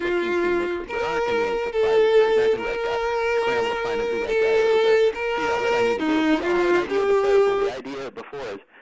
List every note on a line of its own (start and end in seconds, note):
0.00 0.85 F4
0.88 1.71 A#4
1.71 2.57 A4
2.57 4.27 A#4
4.27 5.12 A4
5.14 5.99 A#4
5.99 6.42 D#4
6.42 6.85 F4
6.88 7.71 G4